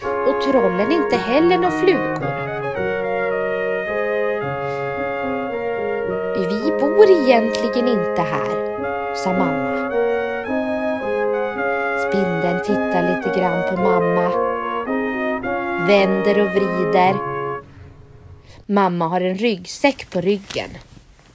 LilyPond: <<
  \new Staff \with { instrumentName = "trumpet" } { \time 4/4 \tempo 4 = 109 cis''2. dis''4 | f''8 fis''16 gis''16 fis''8 f''8 dis''2 | f''2. dis''4~ | dis''1 |
f''2 fis''4 gis''4~ | gis''8 fis''8 f''4 fis''4 gis''4 | fis''4 f''8 dis''8 cis''4 dis''4 | f''4 dis''2 cis''4 | }
  \new Staff \with { instrumentName = "horn" } { \time 4/4 gis'4 ais'2~ ais'8 c''8 | cis''8 dis''16 cis''2~ cis''16 c''4 | cis''1 | c''1 |
cis''2. dis''4 | c''4 cis''2 dis''4 | cis''4 c''4. ais'8 gis'8 fis'8 | f'4 ais'4 gis'2 | }
  \new Staff \with { instrumentName = "trombone" } { \time 4/4 f'2 fis'2 | gis'4 ais'2 gis'4~ | gis'2 ais'2 | dis'2 gis'2~ |
gis'2 ais'4 dis'4 | gis'1 | cis'8 dis'8 f'2 dis'4 | cis'2 c'4 f'4 | }
  \new Staff \with { instrumentName = "tuba" } { \time 4/4 cis'4 ais8 gis8 fis8 f8 dis4 | cis4 fis2 gis4 | cis4 cis'8 c'8 ais8 gis8 fis4 | gis1 |
cis'4 c'4 ais4 c'4 | gis4 cis'2 c'4 | ais4 a4 ais4 c'4 | cis'4 fis4 gis4 cis4 | }
>>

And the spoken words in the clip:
och trollen är inte heller några flugor. Vi bor egentligen inte här, sa mamma. Spindeln tittar lite grann på mamma, vänder och vrider. Mamma har en ryggsäck på ryggen.